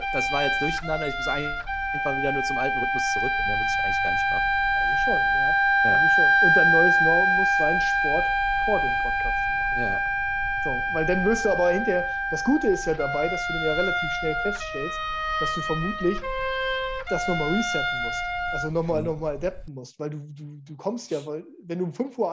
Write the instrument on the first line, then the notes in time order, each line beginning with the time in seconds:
oboe
0.00 G5
0.81 F5
1.66 G5
12.98 F5
14.59 D#5
16.22 C5
17.06 F5